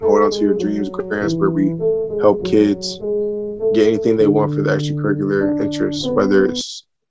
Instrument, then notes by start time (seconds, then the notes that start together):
tuba
0.01 A3
0.30 G#3
0.58 F#3
1.22 E3
1.79 A3
2.09 G#3
2.42 F#3
3.00 G#3
3.59 A3
4.18 D3
5.40 D4
6.03 B3